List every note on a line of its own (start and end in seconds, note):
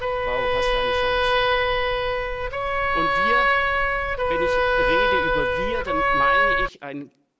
0.00 2.50 B4
2.52 4.17 C#5
4.17 5.84 B4
5.85 6.69 C#5